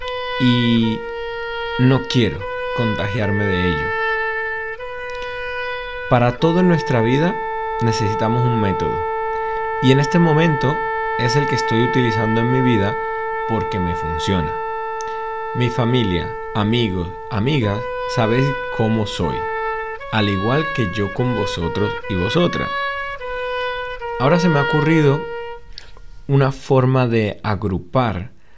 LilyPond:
\new Staff \with { instrumentName = "oboe" } { \time 4/4 \tempo 4 = 75 b'4 ais'2 b'4 | a'2 b'2 | a'1~ | a'1~ |
a'1~ | a'2 b'2 | a'4 cis''4. b'8 ais'8 b'8 | cis''4 b'4 ais'2 | }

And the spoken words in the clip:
Y no quiero contagiarme de ello. Para todo en nuestra vida necesitamos un método. Y en este momento es el que estoy utilizando en mi vida porque me funciona. Mi familia, amigos, amigas, sabéis cómo soy, al igual que yo con vosotros y vosotras. Ahora se me ha ocurrido una forma de agrupar